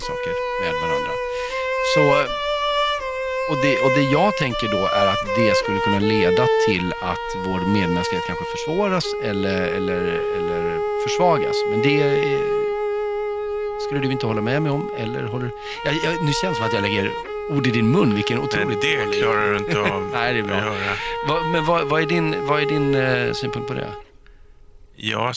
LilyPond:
\new Staff \with { instrumentName = "violin" } { \time 4/4 \tempo 4 = 80 b'2 c''4 d''4 | c''2 d''4 c''8 ais'8 | a'4 ais'2. | gis'1~ |
gis'1~ | gis'4 ais'2 gis'4~ | gis'1 | ais'4 gis'2. | }